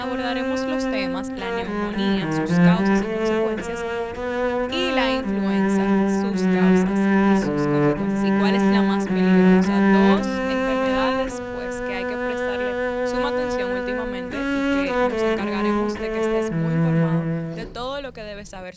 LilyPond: \new Staff \with { instrumentName = "cello" } { \time 4/4 \tempo 4 = 109 c'2~ c'8 ais8 gis8 g8 | dis8 f8 g8 a4 ais4 b8~ | b8 c'4 g2 fis8~ | fis8 g4 d4 g4.~ |
g8 fis4 g4 c'4.~ | c'8 b2.~ b8~ | b2 cis'4 b8 a8 | gis4 a4 e2 | }